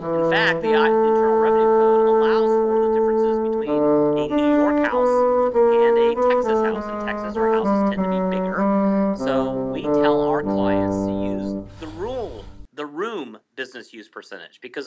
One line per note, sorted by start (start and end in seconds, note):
0.00 0.61 E3
0.61 3.65 A3
3.65 4.26 D3
4.29 4.90 D4
4.90 5.51 B3
5.52 6.14 A#3
6.14 6.42 B3
6.42 6.72 A3
6.72 7.33 G#3
7.33 7.62 A3
7.62 7.92 G3
7.96 8.55 F#3
8.55 9.17 G3
9.17 9.78 C3
9.82 10.42 D3
10.42 11.64 G2